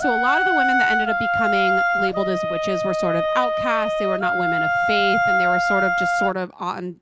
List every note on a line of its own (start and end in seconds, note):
0.00 1.05 F#5
1.05 2.11 F5
2.11 4.20 D#5
4.20 6.30 F5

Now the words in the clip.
So a lot of the women that ended up becoming labeled as witches were sort of outcasts. They were not women of faith, and they were sort of just sort of on